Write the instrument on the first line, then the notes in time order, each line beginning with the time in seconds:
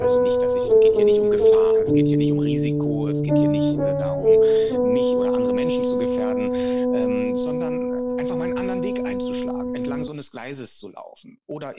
tuba
0.00 B3
0.68 A3
0.95 G#3
1.39 A3
1.87 D3
3.27 D4
3.77 C#4
4.22 A3
4.69 B3